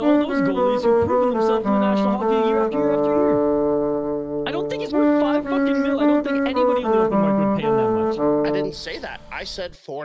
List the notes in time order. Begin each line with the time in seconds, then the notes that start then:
0.00 D4
0.27 C#4
0.53 B3
0.81 A#3
1.06 B3
1.32 A3
1.64 G3
2.18 A3
2.70 D3
4.91 D4
5.43 C#4
5.98 D4
6.23 C#4
6.53 B3
6.82 A3
7.09 G3
7.60 A3
8.15 D3